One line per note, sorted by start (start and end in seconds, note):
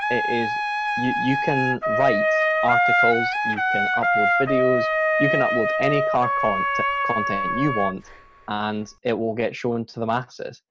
0.00 1.76 G#5
1.81 2.68 D#5
2.68 3.12 F5
3.12 3.32 F#5
3.32 3.55 G#5
3.56 4.00 F#5
4.01 4.46 F5
4.46 6.20 D#5
6.20 7.97 C#5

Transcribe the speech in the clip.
It is you you can write articles, you can upload videos, you can upload any car con- content you want, and it will get shown to the masses.